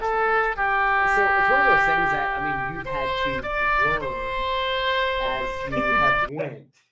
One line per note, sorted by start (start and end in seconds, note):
0.00 0.56 A4
0.56 2.85 G4
2.85 3.42 C5
3.42 3.99 D5
4.01 5.70 C5
5.70 6.28 D5